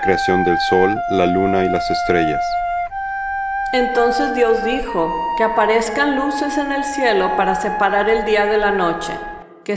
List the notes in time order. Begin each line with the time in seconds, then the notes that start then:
0.00 G5
0.95 F5
2.89 G5
4.85 A#5
5.82 G#5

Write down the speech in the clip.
creación del sol, la luna y las estrellas. Entonces Dios dijo, que aparezcan luces en el cielo para separar el día de la noche, que